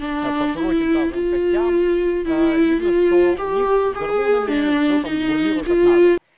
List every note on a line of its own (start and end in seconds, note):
0.00 0.56 D4
0.56 1.12 E4
1.13 2.25 F4
2.25 2.80 E4
2.80 3.36 F4
3.37 3.94 G4
3.95 4.48 G#4
4.48 5.04 D4
5.05 5.61 D#4
5.66 6.18 F4